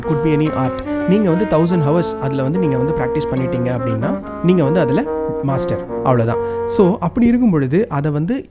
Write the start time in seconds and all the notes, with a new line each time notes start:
0.02 A#3
0.44 C4
0.84 D4
1.26 D#4
1.67 A3
2.53 A#3
3.35 F3
3.76 C4
4.00 G3
4.21 G#3
4.61 A#3
5.02 D#3
5.46 F3
5.86 A#2
6.29 A#3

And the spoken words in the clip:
It could be any art நீங்கள் வந்து தௌசண்ட் ஹவர்ஸ் அதில் வந்து நீங்கள் வந்து ப்ராக்டிஸ் பண்ணிட்டீங்க அப்படின்னா நீங்கள் வந்து அதில் மாஸ்டர் அவ்வளோதான் ஸோ அப்படி இருக்கும் பொழுது அதை வந்து